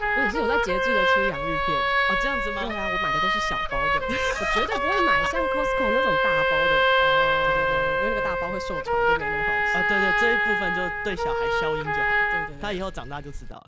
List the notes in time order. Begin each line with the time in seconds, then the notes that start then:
0.00 G#4
0.33 A#4
0.68 C5
1.32 C#5
2.69 D#5
3.69 C#5
4.00 C5
4.35 D#5
4.69 C#5
5.34 C5
8.85 A#4
9.19 G#4
11.17 A#4
11.85 G#4